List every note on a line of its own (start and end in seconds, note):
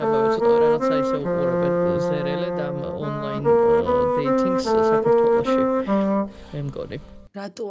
0.00 0.39 A3
0.39 0.78 A#3
0.78 1.19 C4
1.24 3.00 F3
3.00 3.40 G#3
3.43 3.83 A#3
3.84 4.23 B3
4.23 4.63 C4
4.64 5.03 A3
5.03 5.43 A#3
5.44 5.84 C4
5.86 6.26 G3